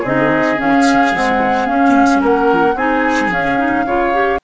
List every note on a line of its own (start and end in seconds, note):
0.00 0.57 C4
0.00 0.56 D#4
0.00 2.18 G#4
0.00 0.60 D#5
0.56 1.11 C#4
0.56 1.13 C#4
0.56 1.14 F5
1.13 1.65 G#3
1.13 1.68 C4
1.13 1.66 F#5
1.65 2.74 C#4
1.65 2.22 C#4
1.65 2.20 F5
2.20 2.74 A#3
2.20 2.74 A#4
2.20 2.77 F#5
2.74 3.29 C4
2.74 3.31 D#4
2.74 3.85 G#4
2.74 3.31 G#5
3.31 3.85 C#4
3.31 3.57 C#4
3.31 4.39 F5
3.57 3.85 D#4
3.86 4.39 C#3
3.86 4.13 F4
3.86 4.39 C#5
4.13 4.39 G4